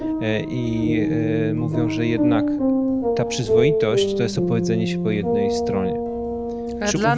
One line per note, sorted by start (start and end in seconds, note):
0.00 0.84 D#4
0.84 1.71 D#3
1.73 2.16 D#4
2.16 2.58 D4
2.58 3.02 C4
3.02 3.45 A#3
3.47 3.90 A3
3.90 4.33 G3
4.36 5.23 F3
5.23 6.96 A#3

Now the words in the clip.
e, i mówią, że jednak ta przyzwoitość to jest opowiedzenie się po jednej stronie. Czy Dla was...